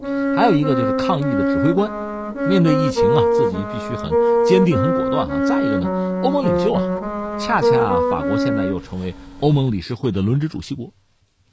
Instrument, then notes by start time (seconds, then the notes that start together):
bassoon
0.00 C#4
0.61 C4
1.18 C#4
1.75 G#3
2.33 C#4
2.63 C4
2.94 A#3
3.51 G#3
4.09 A#3
4.69 C4
5.26 C#4
5.82 F#3
6.41 F3
6.72 F#3
7.00 G#3
7.59 A#3
7.86 B3
8.17 C#4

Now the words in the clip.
还有一个就是抗疫的指挥官。面对疫情啊，自己必须很坚定、很果断啊。再一个呢，欧盟领袖啊，恰恰法国现在又成为欧盟理事会的轮值主席国。